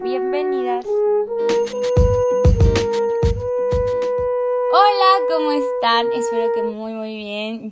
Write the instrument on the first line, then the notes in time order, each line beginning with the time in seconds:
horn
0.00 F#4
0.85 G#4
1.27 A#4
1.70 B4
2.54 A#4
3.36 B4
5.89 A#4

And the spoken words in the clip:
Bienvenidas. Hola, ¿cómo están? Espero que muy muy bien.